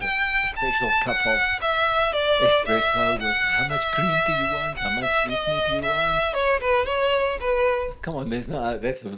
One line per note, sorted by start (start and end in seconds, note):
0.00 0.53 G5
0.56 1.06 A5
1.06 1.59 F#5
1.61 2.12 E5
2.12 2.65 D5
2.65 3.18 E5
3.20 3.69 F#5
3.69 4.74 E5
4.76 5.01 F#5
5.01 5.28 E5
5.29 5.81 D#5
5.82 6.33 E5
6.33 6.60 C#5
6.60 6.85 B4
6.85 7.38 C#5
7.40 7.93 B4